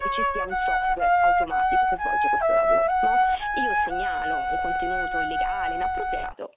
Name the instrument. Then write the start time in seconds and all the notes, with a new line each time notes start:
flute
0.00 C#5
0.49 F#5
0.98 F5
1.48 F#5
1.98 G#5
2.41 E5
2.88 F#5
3.40 G#5
3.89 F#5